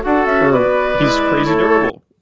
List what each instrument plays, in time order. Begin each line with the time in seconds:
0.00 bassoon D4, clarinet F#4, oboe A4, flute F#5
0.25 bassoon C#4, flute E5
0.50 bassoon B3, oboe B4, flute D5
0.98 bassoon G#3, clarinet E4
1.45 bassoon A3, oboe A4, flute C#5